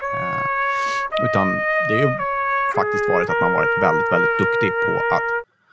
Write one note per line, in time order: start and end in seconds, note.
0.00 1.09 C#5
1.11 2.18 D#5
2.18 2.73 C#5
2.74 3.28 G#4
3.28 5.44 A#4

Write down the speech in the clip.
Eh, utan det är ju faktiskt varit att man varit väldigt, väldigt duktig på att